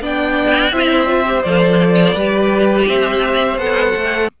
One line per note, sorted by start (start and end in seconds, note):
0.00 0.71 B3
0.00 0.72 D4
0.00 0.72 D5
0.00 0.72 G5
0.72 1.44 C4
0.72 1.07 E4
0.72 2.14 C5
0.72 1.42 E5
1.07 1.24 F4
1.26 1.44 G4
1.42 2.14 F3
1.42 2.16 A4
1.42 2.85 D5
2.14 2.86 G3
2.14 3.58 G4
2.14 2.86 B4
2.87 3.57 C4
2.87 4.29 C5
2.87 3.58 E5
3.57 3.93 B3
3.57 4.29 A4
3.57 4.29 F#5
3.95 4.29 A3